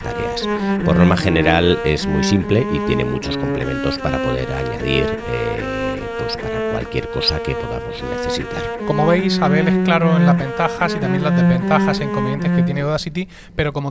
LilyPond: \new Staff \with { instrumentName = "cello" } { \time 4/4 \tempo 4 = 150 ais4 gis8 g8 f4 dis4 | ais4 g4 gis2 | cis4 cis'4 c'4 ais4 | a4 ais4 c'4 ais4 |
a4 ais2. | b4 ais4 gis4 fis4~ | fis4 f4 ais4 gis8 fis8 | f4 g4 gis4 f4 | }